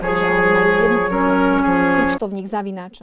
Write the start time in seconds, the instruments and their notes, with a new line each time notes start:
0.00 bassoon F3, oboe G#4, clarinet G#4, flute C#5
1.09 bassoon F#3, clarinet C#4, oboe A#4
1.61 bassoon F3, oboe G#4